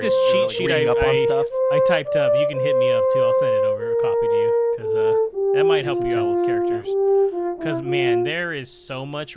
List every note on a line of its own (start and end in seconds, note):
0.00 0.50 C5
0.53 1.50 A#4
1.50 2.01 C5
2.04 2.52 D5
2.52 3.78 C5
3.78 4.79 A#4
4.80 5.30 A4
5.33 5.81 G4
5.81 6.82 F4
6.83 7.31 G4
7.31 7.57 F4
7.58 7.83 E4
7.83 8.34 F4